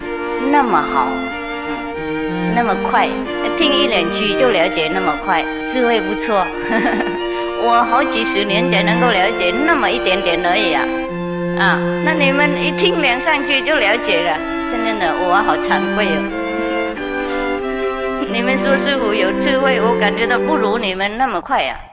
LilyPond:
<<
  \new Staff \with { instrumentName = "violin" } { \time 4/4 \tempo 4 = 92 ais'4 f''2 g''4~ | g''4 d''4 dis''4 f''4 | g''4. gis''8 ais''2 | g''4 a''4 f''4 g''4~ |
g''4 a''2.~ | a''4 ais''4 a''2 | g''4 f''4 g''8 f''8 e''4 | d''4 c''2 b'4 | }
  \new Staff \with { instrumentName = "violin" } { \time 4/4 f'2 ais'2~ | ais'4 f'4 g'4 ais'4~ | ais'2. d''4 | c''2. d''4 |
c''1~ | c''4 d''4 e''4 d''4~ | d''4 c''4 g'2~ | g'8 f'8 e'4 a'4 g'4 | }
  \new Staff \with { instrumentName = "viola" } { \time 4/4 d'4 c'4 d'4 dis'4 | ais8 c'8 d'8 c'16 f'16 ais8 dis'4 d'8 | dis'2 f'2 | e'4 f'8 e'8 f'2 |
e'4 f'2.~ | f'2 e'4 f'4~ | f'8 e'4. d'4 c'4 | b4 c'4 d'2 | }
  \new Staff \with { instrumentName = "cello" } { \time 4/4 ais4 a4 ais4 dis8 f8 | g8 gis8 ais8 gis8 g8 dis8 ais4 | dis'2 d'4 ais4 | c'4 f4 a4 ais4 |
c'4 f2. | f'4 d'4 cis'4 d'4 | g4 a4 b4 c'4 | g4 a8 g8 fis4 g4 | }
>>